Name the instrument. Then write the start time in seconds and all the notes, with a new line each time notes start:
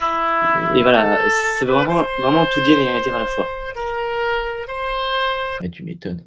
oboe
0.00 E4
0.94 A4
1.67 B4
1.88 C5
3.75 A#4
4.67 C5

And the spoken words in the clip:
Oui. Et voilà, c'est vraiment, vraiment tout dire et rien dire à la fois. Tu m'étonnes.